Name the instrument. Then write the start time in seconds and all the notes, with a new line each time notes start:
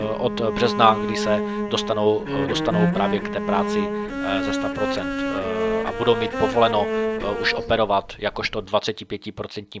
cello
0.00 G#3
2.25 C#3
2.51 D#3
2.71 F3
2.93 G3
3.20 G#3
4.09 C#4
4.75 C4
4.98 C#4
5.42 A3
5.88 A#3
6.32 C4
6.54 A#3
6.75 A3
7.22 A#3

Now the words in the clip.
od března, kdy se dostanou, dostanou právě k té práci ze 100% a budou mít povoleno už operovat jakožto 25%